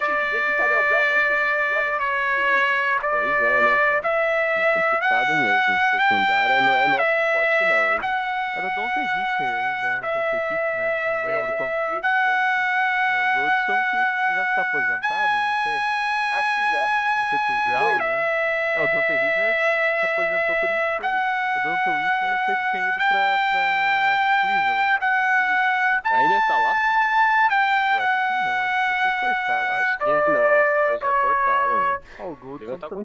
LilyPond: \new Staff \with { instrumentName = "trumpet" } { \time 4/4 \tempo 4 = 60 d''2 cis''4 d''4 | e''4 fis''4 g''4 e''4 | fis''2 e''2 | fis''2. gis''4~ |
gis''2 e''2~ | e''4 fis''2 g''4~ | g''4 fis''4 a''4. g''8 | fis''2 d''4 cis''4 | }